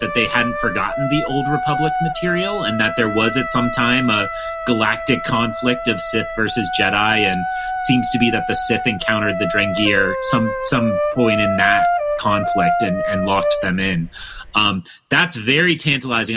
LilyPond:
\new Staff \with { instrumentName = "flute" } { \time 4/4 \tempo 4 = 140 d''2 e''4 fis''4~ | fis''4 e''2.~ | e''1~ | e''2. fis''4~ |
fis''1~ | fis''4 e''2 c''4~ | c''4 d''4 e''4 f''4 | d''8 dis''8 f''4 dis''4 d''4 | }